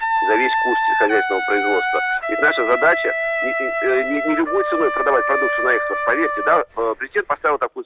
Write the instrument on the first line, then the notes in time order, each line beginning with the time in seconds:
trumpet
0.00 A5
1.09 F#5
2.22 E5
4.45 D5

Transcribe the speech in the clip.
за весь курс сельскохозяйственного производства. Ведь наша задача не, э, не, не любой ценой продавать продукцию на экспорт. Поверьте, да, э, президент поставил такую